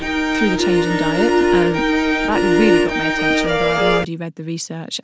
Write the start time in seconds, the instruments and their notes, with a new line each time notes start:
0.00 cello D#4, viola D#4, violin A#4 G5
0.58 cello D4, viola F4, violin A#5
0.87 viola D#4
1.15 viola F4
1.73 viola D#4, cello D#4, violin G5
2.31 cello D4, viola F4, violin A#5
2.87 cello D#4, viola D#4, violin G5
3.17 viola A#4, violin D#5
3.45 cello A#3, violin D5 F5
3.74 viola G#4